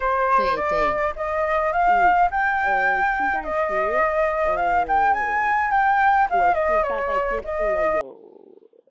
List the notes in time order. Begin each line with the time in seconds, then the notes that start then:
0.00 C5
0.56 D5
1.16 D#5
1.72 F5
2.31 G5
3.43 D#5
4.56 F5
4.88 G5
5.13 G#5
5.71 G5
6.30 F5
6.54 D#5
6.83 C#5
7.44 D#5